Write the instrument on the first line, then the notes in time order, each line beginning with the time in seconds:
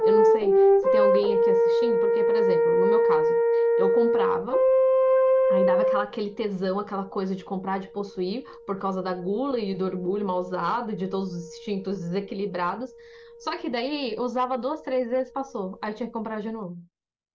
horn
0.00 A4
0.42 G4
0.83 C5
1.23 A#4
4.50 C5
6.10 A#4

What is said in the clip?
Eu não sei se tem alguém aqui assistindo, porque, por exemplo, no meu caso, eu comprava Aí dava aquela, aquele tesão, aquela coisa de comprar, de possuir, por causa da gula e do orgulho mal usado, de todos os instintos desequilibrados. Só que daí usava duas, três vezes, passou. Aí tinha que comprar de novo.